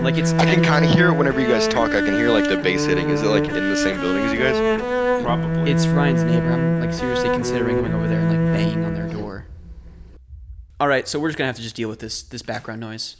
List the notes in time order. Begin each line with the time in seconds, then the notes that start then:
0.00 E3
1.32 A3
1.77 D4
2.62 D3
3.50 D4
3.95 C#4
4.36 A3
4.79 B3
5.27 E3
6.97 B3
7.40 B2
7.86 E3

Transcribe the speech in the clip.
like it's I can kind of hear it whenever you guys talk. I can hear like the bass hitting. Is it like in the same building as you guys? Probably. it's Ryan's neighbor. I'm like seriously considering going over there and like banging on their door. All right, so we're just gonna have to just deal with this this background noise,